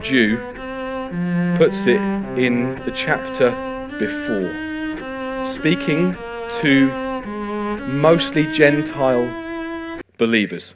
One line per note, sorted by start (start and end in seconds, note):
0.00 0.27 A3
0.28 0.55 B3
0.56 1.11 C4
1.11 1.66 F3
1.66 2.22 G3
2.22 2.77 C3
2.78 3.89 C4
3.89 4.42 D4
4.42 4.97 D#4
4.99 5.55 C4
5.58 6.13 C#4
6.14 6.67 A#3
6.67 7.23 C4
7.24 7.78 G#3
7.78 8.33 C#4
8.33 8.88 D#4
8.88 9.99 E4